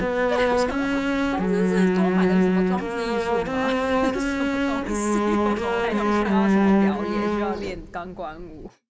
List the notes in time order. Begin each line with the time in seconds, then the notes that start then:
0.00 B3
0.69 C#4
1.38 F#3
2.78 A#3
3.46 C4
4.14 C#4
4.87 G#3
5.57 A#3
5.91 G#3
6.26 G3
6.92 G#3